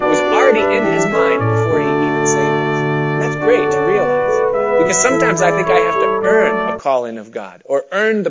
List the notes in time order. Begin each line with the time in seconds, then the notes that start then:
0.00 B3 D4 F#4 D5
0.28 A3
0.56 G3 B4 E5
0.81 E3 G4
1.10 A3 C#4 B4
1.39 A2 A4 D5
1.69 D3 A3 F#4
3.38 D4 F#4 A4
3.68 C#4
3.93 B3 B4
4.25 A3
4.52 G#3 B3 E5
4.83 F#3
5.08 E3 E4 A4
5.36 G#4 D5
5.64 A3 A4 C#5
5.94 G3
6.22 F#3 A3 D5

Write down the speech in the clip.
was already in His mind before He even saved us. And that's great to realize. Because sometimes I think I have to earn a calling of God or earn the